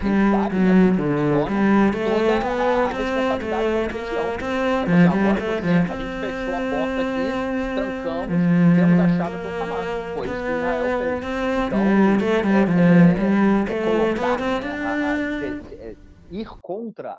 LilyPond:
\new Staff \with { instrumentName = "cello" } { \time 4/4 \tempo 4 = 123 g4 fis4 d4 g4 | a4 b4 c'4 a4 | ais4 c'4 f8 g8 a8 f8 | c'1~ |
c'4 f2 ais4~ | ais4 b2 c'4 | g4 a8 g8 f4 g4 | a4 b8 c'8 d'2 | }